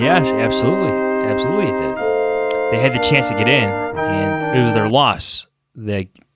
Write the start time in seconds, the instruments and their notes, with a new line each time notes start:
0.00 tuba C4, trombone D#4, horn G4, trumpet C5
1.96 tuba A3, horn C5, trumpet F5
2.92 tuba A#3, trombone D4, horn A#4
3.92 tuba D#3, trombone D#4, trumpet G5
4.40 trombone D4